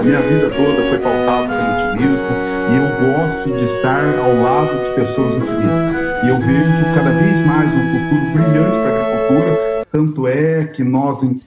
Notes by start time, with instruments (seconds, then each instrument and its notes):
0.00 double bass G#3, viola D#4, horn G#4, clarinet B4
0.50 double bass A#3, viola C#4, horn F#4, clarinet C#5
1.00 double bass B3, viola B3, clarinet D#5
1.47 double bass G#3, horn G#4, clarinet F5
1.97 double bass F#3, viola C#4, horn A#4, clarinet F#5
3.44 viola F#4, clarinet C#5
3.94 double bass B3, horn B4, clarinet D#5
5.15 double bass A3
5.38 double bass G#3, viola E4
5.45 clarinet E5
5.64 double bass E3
5.91 double bass B3, clarinet F#5
6.17 viola D#4
6.39 double bass E3, viola E4, clarinet G#5
8.36 double bass A3, horn C#5, clarinet E5
8.85 viola A4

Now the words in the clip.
A minha vida toda foi pautada pelo otimismo e eu gosto de estar ao lado de pessoas otimistas. E eu vejo cada vez mais um futuro brilhante para a agricultura, tanto é que nós